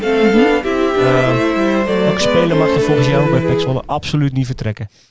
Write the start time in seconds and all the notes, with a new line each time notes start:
0.00 A3 C4 A4 F5
0.32 B3 D4
0.62 C4 E4 G4 E5
0.94 B3 D4
1.24 A3 E4 C5
1.55 G3
1.85 F#3 A3 D5
2.18 G#3 B3 B4
2.49 A3 C#4 A4 C5
2.80 D4 B4
3.08 E3 E4
3.41 G#4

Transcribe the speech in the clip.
Mhm. Ehm, welke speler mag er volgens jou bij PEC Zwolle absoluut niet vertrekken?